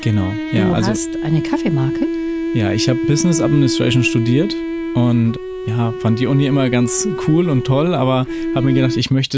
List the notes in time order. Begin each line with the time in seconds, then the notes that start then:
0.00 D#4
0.75 E4
5.25 F#4
8.26 E4